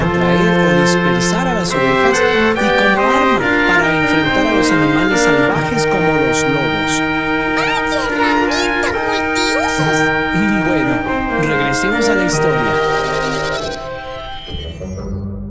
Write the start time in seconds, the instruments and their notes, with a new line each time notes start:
0.00 double bass F3, cello F4, trumpet A4, oboe C5
1.69 double bass C4, cello G4, trumpet C5, oboe E5
2.11 double bass B3, cello A4, oboe F#5
2.33 double bass A3
2.54 double bass B3, cello G4, trumpet D5, oboe G5
2.96 double bass C4, trumpet C5, oboe D#5
3.39 double bass D4, cello F4, trumpet A#4, oboe F5
3.81 double bass D#4, cello D#4, oboe G5
4.01 double bass D4
4.24 double bass C4, trumpet C5
4.48 double bass A#3
4.68 double bass G#3, oboe F5
5.09 double bass A#3, cello D4, trumpet A#4
5.52 double bass D#3, cello D#4, oboe G5
7.66 double bass D#4
8.07 double bass D4, cello F4, oboe A#5
8.48 oboe G#5
8.93 cello D#4, double bass D#4, oboe G5
9.78 double bass D#3
10.66 double bass D#4
10.83 double bass D4
11.07 double bass C4, trumpet C5
11.28 double bass A#3
11.48 double bass G#3, oboe F5
11.91 double bass A#3, cello D4, trumpet A#4
12.32 double bass D#3, cello G4, oboe D#5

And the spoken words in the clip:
atraer o dispersar a las ovejas y como arma para enfrentar a los animales salvajes como los lobos. ¡Vaya herramienta multiusos! Bueno, regresemos a la historia.